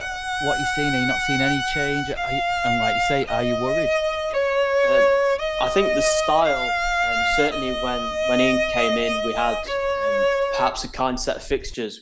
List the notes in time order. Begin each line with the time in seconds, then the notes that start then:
0.00 F#5
2.16 F5
3.27 D#5
4.33 C#5
5.39 D#5
6.44 F5
7.51 D#5
9.67 C#5